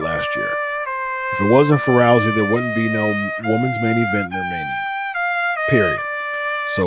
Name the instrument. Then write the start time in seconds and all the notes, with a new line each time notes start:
trumpet
0.00 D5
0.85 C5
1.71 D5
2.55 D#5
3.42 F5
4.30 G5
5.14 F5
5.56 D#5
5.97 D5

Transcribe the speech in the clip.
last year. If it wasn't for Rousey, there wouldn't be no women's main event in their mania. Period. So